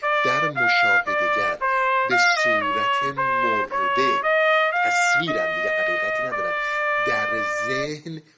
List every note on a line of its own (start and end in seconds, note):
0.02 0.54 D5
0.55 1.05 F5
1.05 1.58 D5
1.61 2.10 C5
2.10 2.36 F5
2.36 2.61 D#5
2.61 3.13 C#5
3.16 3.69 C5
3.71 4.22 C#5
4.22 4.72 D#5
4.72 5.24 F5
5.26 6.30 D#5
6.30 7.88 D5